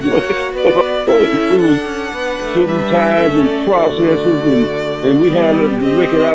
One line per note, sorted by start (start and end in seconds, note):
0.00 0.53 A#3
0.00 1.06 F#4
0.00 0.53 C#5
0.00 0.53 F#5
0.53 1.06 B3
0.53 1.05 B4
0.53 1.07 D5
1.06 1.61 C#4
1.06 1.58 E4
1.06 2.12 A4
1.06 1.58 E5
1.58 3.16 D4
1.58 1.85 D4
1.58 2.63 F#5
1.85 2.11 C#4
2.12 2.39 B3
2.12 3.15 B4
2.40 2.64 A3
2.64 3.17 G3
2.64 3.43 E5
3.15 3.70 A3
3.15 3.69 C#4
3.15 3.67 A4
3.43 5.80 D5
3.71 5.28 D3
3.71 5.27 A3
3.71 5.30 F#4
5.27 5.80 G3
5.27 5.79 B3
5.27 6.33 G4
5.80 6.33 C4
5.80 6.33 D#5